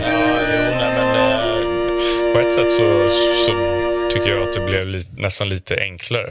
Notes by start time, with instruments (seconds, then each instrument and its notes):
0.00 cello D#4, violin D#5 G5
0.06 viola A#4
0.38 cello D4
0.69 cello C4, viola C5, violin A5
1.36 cello A#3, viola F4, violin D5 A#5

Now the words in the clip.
Ja, jo, nej, men eh, på ett sätt så, så tycker jag att det blev li, nästan lite enklare.